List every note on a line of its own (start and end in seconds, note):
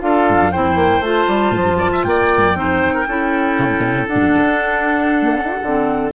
0.00 0.52 D4
0.00 0.51 F4
0.00 0.52 A4
0.00 0.51 F5
0.51 0.75 C4
0.51 1.03 E4
0.51 1.77 C5
0.51 1.02 G5
0.75 0.99 A#3
0.99 1.25 A3
0.99 2.54 F4
0.99 2.03 A5
1.27 1.52 G3
1.55 2.05 F3
1.77 1.90 D5
1.92 2.04 E5
2.03 2.54 A#3
2.03 2.58 D5
2.03 4.06 G5
2.54 3.05 C4
2.54 3.05 D#4
2.54 2.94 C5
2.94 3.06 A#4
3.07 4.07 C#4
3.07 4.09 E4
3.07 6.11 A4
4.07 5.60 D4
4.07 5.61 D4
4.07 6.11 F#5
5.62 6.11 D3
5.62 6.11 C4